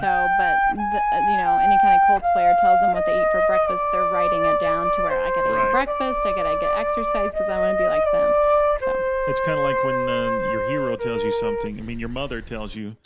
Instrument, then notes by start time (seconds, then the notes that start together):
flute
0.00 G5
0.76 G#5
1.45 G5
2.21 F5
2.94 D#5
3.67 D5
5.10 C5
5.85 D5
7.32 D#5
8.05 D5
8.80 C5
10.98 A#4